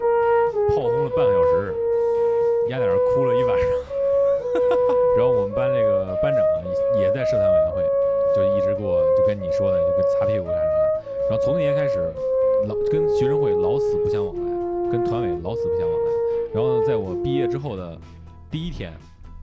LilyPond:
\new Staff \with { instrumentName = "horn" } { \time 4/4 \tempo 4 = 109 ais'4 gis'8 ais'8 b'4 ais'4~ | ais'4 b'2 cis''4 | b'2 cis''4 dis''4 | cis''4 dis''4 cis''2 |
c''4 cis''2 dis''4 | cis''2 c''4 gis'4~ | gis'2 f'2 | ais'2 a'4 f'4 | }